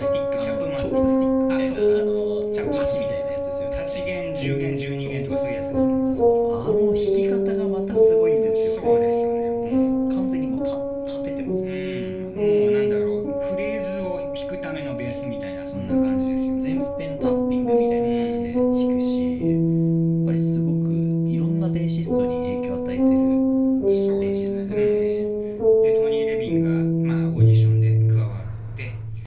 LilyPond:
\new Staff \with { instrumentName = "tuba" } { \time 4/4 \tempo 4 = 68 cis'4 c'4 gis4 cis'4~ | cis'4 cis4 cis'8 c'8 ais8 gis8 | g4 a4 ais4 c'4 | cis'4 fis4 gis4 cis'4~ |
cis'2 c'4 cis'8 b8 | ais4 b4 e2~ | e4 b4 c'4 g4 | gis4 a4 e4 a,4 | }